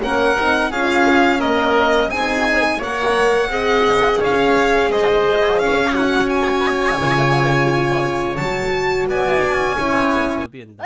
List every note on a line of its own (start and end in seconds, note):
0.00 0.38 A#3
0.00 0.35 C#4
0.00 0.70 A#4
0.00 0.72 F#5
0.36 0.71 C4
0.36 0.70 D#4
0.70 2.09 C#4
0.70 1.40 F4
0.70 1.39 G#4
0.70 1.40 F5
1.39 2.10 A#3
1.39 2.09 A#4
1.39 2.10 D#5
2.09 2.79 C4
2.09 2.81 D#4
2.09 2.78 G#4
2.09 2.80 G#5
2.78 3.47 A#3
2.78 3.49 A#4
2.78 3.48 C#5
2.78 4.22 F#5
3.47 4.16 C4
3.47 5.90 G#4
3.47 4.19 D#5
4.19 4.89 C#4
4.19 4.89 C#5
4.19 4.91 F5
4.89 5.58 G#3
4.89 5.60 C5
4.89 5.58 D#5
5.58 6.98 C#4
5.58 9.09 C#5
5.58 5.93 F5
5.90 6.95 F#4
5.90 6.29 F#5
6.29 8.36 G#5
6.99 8.38 C#3
6.99 8.39 F4
8.36 9.06 F#3
8.36 9.78 F#4
8.36 9.06 A5
9.06 9.76 B3
9.06 9.76 D5
9.06 10.46 G#5
9.76 10.46 C#4
9.76 10.46 E4
9.76 10.45 C#5